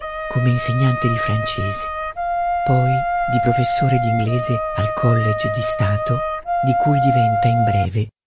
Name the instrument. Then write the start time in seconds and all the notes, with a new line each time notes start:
flute
0.00 D#5
2.15 F5
4.26 D#5
6.44 F5